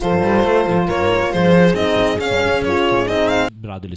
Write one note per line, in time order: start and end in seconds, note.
0.00 0.22 F3
0.00 1.73 F4
0.00 0.87 A4
0.00 0.88 C5
0.22 0.43 G3
0.43 0.65 A3
0.67 0.88 F3
0.87 1.33 A#3
0.87 1.31 A#4
0.87 1.32 C#5
1.31 1.73 F3
1.31 3.49 G#4
1.31 1.75 C5
1.73 2.17 C4
1.73 2.19 D#4
1.73 2.19 D#5
2.18 3.06 C#4
2.18 2.63 C#4
2.18 2.63 F5
2.63 3.07 F4
2.63 3.07 C#5
3.07 3.49 C4
3.07 3.49 D#4
3.07 3.28 D#5
3.28 3.49 F5